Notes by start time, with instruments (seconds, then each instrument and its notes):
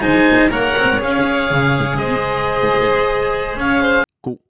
0.00 double bass G#3, cello D#4, violin C5, oboe G#5
0.49 double bass A#3, cello A#4, violin C#5, oboe F#5
0.77 double bass C4
0.99 double bass C#4, cello G#4, oboe F5
1.50 double bass C#3
1.96 double bass G#3, violin C5, oboe D#5
3.55 double bass C#4, violin C#5, oboe F5
3.82 violin C5